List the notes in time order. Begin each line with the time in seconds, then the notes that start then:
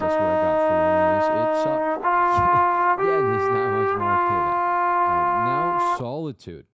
0.00 D#4
2.03 F4
2.97 G4
3.99 F4